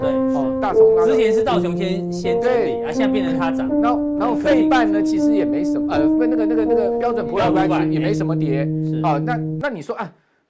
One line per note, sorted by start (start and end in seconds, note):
0.00 0.72 C4
0.72 1.46 A3
1.49 2.23 F3
2.24 2.94 A#3
2.94 3.68 C4
3.68 4.42 D4
4.46 5.17 D#4
5.17 5.91 D4
5.93 6.65 D#4
6.65 7.39 A#3
7.41 9.61 D#3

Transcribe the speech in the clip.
对，哦，大琼拉。之前是道琼先先整理，啊，现在变成它涨。然后，然后费半呢，其实也没什么，呃，不，那个那个那个标准普尔五百也没什么跌。是。好，那那你说啊？